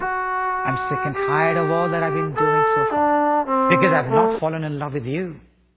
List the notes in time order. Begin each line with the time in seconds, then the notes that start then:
0.00 F#4
1.14 G4
2.36 A4
2.90 D4
3.46 C4
4.09 A3